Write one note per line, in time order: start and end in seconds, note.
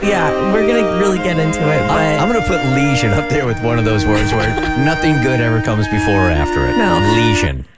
0.00 0.58 C4
0.00 2.31 D#4
0.00 1.15 G4
0.00 1.15 D#5
0.58 1.13 A#3
1.13 2.27 G#3
1.13 2.31 C5
1.13 3.46 F5
2.27 3.43 A#3
2.27 3.46 D4
2.27 7.48 A#4
3.46 5.18 D#3
3.46 6.33 D#4
3.46 5.78 G5
5.18 6.33 D#4
5.81 6.35 G#5
6.33 7.48 D4
6.33 7.48 F4
6.33 7.48 A#5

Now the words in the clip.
Yeah, we're going to really get into it, but I'm, I'm going to put lesion up there with one of those words where nothing good ever comes before or after it. No. Lesion.